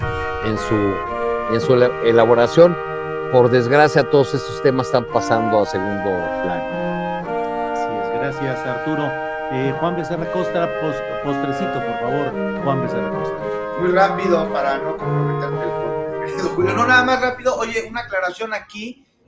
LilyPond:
<<
  \new Staff \with { instrumentName = "flute" } { \time 4/4 \tempo 4 = 112 dis''2 d''4 dis''4~ | dis''1~ | dis''4. f''4 g''4.~ | g''8 gis''4 f''2 g''8~ |
g''2. dis''4~ | dis''4 f''2 dis''4 | cis''4 c''4 cis''4 c''8 ais'8 | b'8 ais'2~ ais'8 gis'4 | }
  \new Staff \with { instrumentName = "clarinet" } { \time 4/4 ais'4 b'4 ais'2~ | ais'1~ | ais'2.~ ais'8 c''8~ | c''4. ais'2~ ais'8~ |
ais'2. c''4~ | c''4 cis''4. c''8 ais'8 gis'8 | ais'8 g'8 gis'2~ gis'8 g'8 | gis'2 g'4 dis'4 | }
  \new Staff \with { instrumentName = "trombone" } { \time 4/4 fis'4 f'2 g'4~ | g'1~ | g'4. f'4 dis'4.~ | dis'4. d'2 dis'8~ |
dis'1 | gis'2 ais'4 dis'4~ | dis'2 f'4 dis'4 | f'4 dis'4. cis'8 c'4 | }
  \new Staff \with { instrumentName = "double bass" } { \time 4/4 dis'4 gis4 ais4 dis4~ | dis1~ | dis4. d'4 dis'4 c'8~ | c'8 f4 ais2 dis'8~ |
dis'2 dis4 gis4~ | gis4 cis'8 c'8 ais8 gis8 g8 f8 | g8 dis8 gis4 f8 g8 gis4 | d4 dis2 gis,4 | }
>>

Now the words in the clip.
en su, en su elaboración. Por desgracia, todos estos temas están pasando a segundo plano. Así es, gracias Arturo. Eh, Juan Becerra Costa, postrecito, por favor, Juan Becerra Costa. Muy rápido para no comprometerte el querido Julio. No, nada más rápido. Oye, una aclaración aquí.